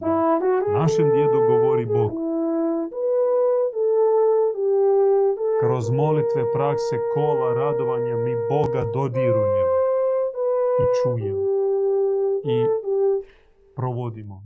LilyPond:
\new Staff \with { instrumentName = "horn" } { \time 4/4 \tempo 4 = 145 e'4 fis'8 gis'8 a'2~ | a'8 gis'8 e'2 b'4~ | b'4 a'2 g'4~ | g'4 a'4 ais'2~ |
ais'1~ | ais'2 c''2~ | c''4 b'2 g'4~ | g'2 a'4 g'4 | }